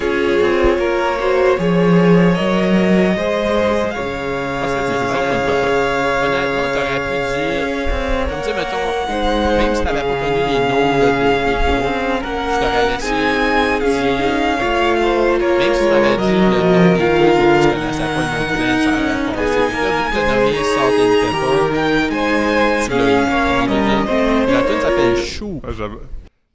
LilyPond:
<<
  \new Staff \with { instrumentName = "violin" } { \time 4/4 \tempo 4 = 76 cis''2. dis''4~ | dis''4 f''2.~ | f''2~ f''8 fis''4.~ | fis''8 f''2. fis''8~ |
fis''8 gis''4 f''2 cis''8~ | cis''8 dis''4 f''4 fis''4.~ | fis''8 gis''4. ais''4. g''8 | gis''4 f''4 dis''4 cis''4 | }
  \new Staff \with { instrumentName = "violin" } { \time 4/4 gis'4 ais'8 c''8 cis''2 | c''4 cis''2.~ | cis''2.~ cis''8 c''8~ | c''8 gis'2. ais'8~ |
ais'8 gis'2 cis''8 c''8 ais'8~ | ais'1~ | ais'8 gis'8 ais'8 c''8 cis''8 gis'8 ais'4 | c''4 gis'8 cis''8 ais'8 c''4 ais'8 | }
  \new Staff \with { instrumentName = "viola" } { \time 4/4 f'4. fis'8 gis'4 ais'4 | gis'1~ | gis'2~ gis'8 ais'4 dis'8~ | dis'8 cis'2.~ cis'8~ |
cis'8 dis'4 cis'8 dis'8 f'4.~ | f'8 fis'4 f'4 dis'4.~ | dis'4. gis'4. g'8 dis'8~ | dis'4 cis'4. c'8 cis'16 dis'16 f'8 | }
  \new Staff \with { instrumentName = "cello" } { \time 4/4 cis'8 c'8 ais4 f4 fis4 | gis4 cis2.~ | cis4. cis'8 c'8 ais4 gis8~ | gis8 cis2 cis'8 c'8 ais8~ |
ais8 c'4 cis'4 a4 ais8 | gis8 fis8 f8 dis8 d8 dis4 dis'8 | cis'8 b8 ais8 gis8 dis'4 dis4 | gis4 cis'8 ais8 g8 a8 ais4 | }
>>